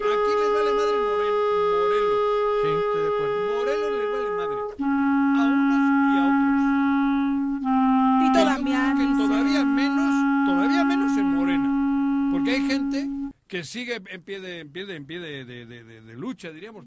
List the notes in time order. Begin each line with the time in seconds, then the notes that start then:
0.00 G#4
4.78 C#4
7.61 C4
8.57 C#4